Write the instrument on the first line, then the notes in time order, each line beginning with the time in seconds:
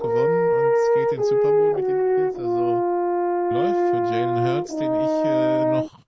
horn
0.00 A#4
1.17 G#4
1.74 F#4
2.35 F4
4.68 D#4